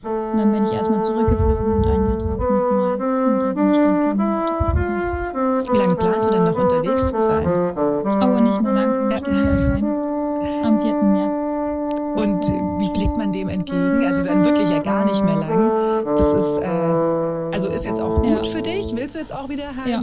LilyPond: \new Staff \with { instrumentName = "bassoon" } { \time 4/4 \tempo 4 = 101 a1 | b4 c'4 d'4 e'4 | f'4 c'8 b8 a4 b8 c'8 | a8 f8 d8 g4 c'4 cis'8~ |
cis'8 d'2.~ d'8~ | d'2. cis'4 | d'4 g4 a4 d4 | e2 a,2 | }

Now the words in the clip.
Und dann bin ich erstmal zurückgeflogen und ein Jahr drauf nochmal. Und da bin ich dann vier Monate geblieben. Wie lange planst du denn noch unterwegs zu sein? Oh, nicht mehr lang. Für mich ja. geht's bald heim. Am 4. März. Und äh, wie blickt man dem entgegen? Also es ist dann wirklich ja gar nicht mehr lang. Das ist, äh, also ist jetzt auch gut ja. für dich? Willst du jetzt auch wieder heim? Ja.